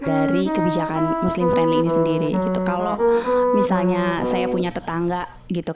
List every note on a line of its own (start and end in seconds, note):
0.00 0.44 C#4
0.44 0.91 D#4
0.94 1.38 E4
1.38 1.84 B3
1.84 2.30 E3
2.31 2.77 F#3
2.77 2.97 G#3
2.97 3.20 A#3
3.23 3.68 B3
3.68 4.14 F#3
4.17 4.63 B2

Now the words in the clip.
dari kebijakan Muslim friendly ini sendiri gitu. Kalau misalnya saya punya tetangga gitu